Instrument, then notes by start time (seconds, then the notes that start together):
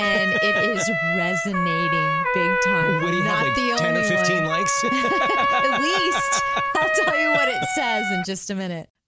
trumpet
0.00 D#5
0.75 E5
1.52 C#5
2.24 B4
2.99 C#5
3.75 D#5
4.49 C#5
6.74 D#5
7.12 E5
7.49 F#5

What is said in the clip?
and it is resonating big time. what do you Not have, like the ten or fifteen one. likes? At least I'll tell you what it says in just a minute.